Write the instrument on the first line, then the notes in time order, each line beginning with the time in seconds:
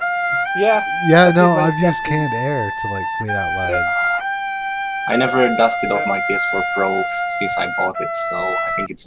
trumpet
0.00 F5
0.45 G5
1.37 A5
3.27 G5
3.72 F5
4.20 G5
5.11 F5
7.94 E5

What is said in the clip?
Yeah, Yeah, no, I've most used canned air to like clean out my. I never dusted off my PS4 Pro since I bought it, so I think it's